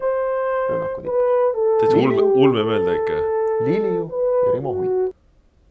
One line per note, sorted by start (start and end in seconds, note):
0.00 1.03 C5
1.05 1.54 B4
1.54 2.05 A4
2.06 2.54 G4
2.54 4.08 A4
4.09 4.60 B4
4.62 5.11 F#4